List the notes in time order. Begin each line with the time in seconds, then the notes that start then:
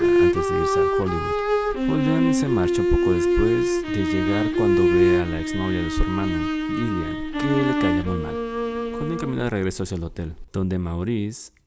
0.00 F4
0.34 G4
1.07 G#4
1.74 C4
2.47 F4
3.83 D#4
4.53 F4
5.23 D#4
7.33 D4
8.05 A#3